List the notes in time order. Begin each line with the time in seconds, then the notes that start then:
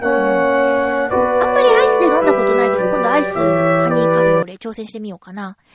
0.00 A#3 C#4 C#5 F#5
1.09 B3 F#4 B4 D5
1.65 A3
2.21 G3 G4 E5
2.77 F#3 D5
3.34 E3 C#5 E5
3.89 B4 D5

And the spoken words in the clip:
うん。あんまりアイスで飲んだことないけど、今度アイス、ハニーカフェオレ挑戦してみようかな。